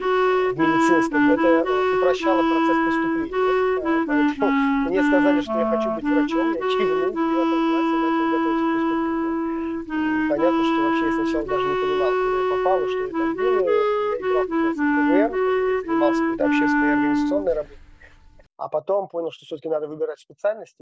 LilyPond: \new Staff \with { instrumentName = "clarinet" } { \time 4/4 \tempo 4 = 110 fis'4 e'4 d'8 e'8 fis'4 | e'2 fis'4 e'8 d'8 | cis'4 d'4 a4 d'8 e'8 | fis'4 e'2.~ |
e'2 dis'4 e'4~ | e'4 fis'2. | e'8 fis'8 gis'4 fis'8 e'8 d'4 | fis'4 e'4 d'2 | }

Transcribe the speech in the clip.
в медицинском, это э, упрощало процесс поступления. Поэтому мне сказали, что я хочу быть врачом. Я кивнул в девятом классе и начал готовиться к поступлению. И понятно, что вообще я сначала даже не понимал, куда я попал и что я там делаю. Я играл как раз в КВН, и занимался какой-то общественной и организационной работой. А потом понял, что все-таки надо выбирать специальности.